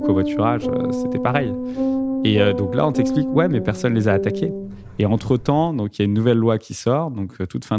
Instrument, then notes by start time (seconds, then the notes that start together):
tuba
0.00 D4
0.61 B3
1.75 C4
2.34 B3
2.94 C4
3.51 F#3
4.08 G3